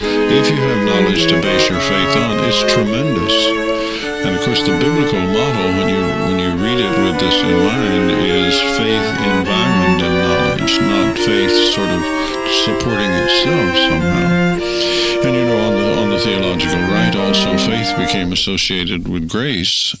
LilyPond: <<
  \new Staff \with { instrumentName = "violin" } { \time 4/4 \tempo 4 = 105 gis'4 b'4 cis''8 dis''8 e''4 | dis''4 cis''2 fis''4~ | fis''4 e''2~ e''8 fis''8~ | fis''2~ fis''8 f''4 fis''8~ |
fis''8 a''4 g''4 ais''4.~ | ais''2~ ais''8 gis''4 g''8~ | g''8 f''4 d''2~ d''8~ | d''4 g''4 dis''4 f''4 | }
  \new Staff \with { instrumentName = "violin" } { \time 4/4 dis'4 gis'4. c''8 cis''4 | c''4 cis''2 a'4~ | a'2.~ a'8 cis''8~ | cis''8 b'8 a'8 gis'2 a'8 |
b'8 cis''4 d''4 e''4 ais'8~ | ais'8 dis''8 cis''8 c''2~ c''8~ | c''4. ais'2~ ais'8~ | ais'2.~ ais'8 a'8 | }
  \new Staff \with { instrumentName = "viola" } { \time 4/4 b4 dis'4 e'8 fis'8 gis'4~ | gis'8 fis'8 e'2 d'4~ | d'4 cis'2~ cis'8 fis'8 | e'8 d'4 dis'4 cis'4.~ |
cis'8 fis'2 e'4 f'8~ | f'8 g'2~ g'8 f'4 | e'8 f'2.~ f'8~ | f'4 dis'4 ais8 c'8 d'4 | }
  \new Staff \with { instrumentName = "cello" } { \time 4/4 gis4. fis8 e8 dis8 cis4 | gis4 a2 d'4 | d4 a2~ a8 ais8~ | ais8 b4 c'4 cis'4 a8 |
gis8 fis4 b4 cis'4 d'8~ | d'8 dis'4 e'4 f'4 c'8~ | c'8 f4 ais2~ ais8 | ais,4 dis8 f8 g4 ais4 | }
>>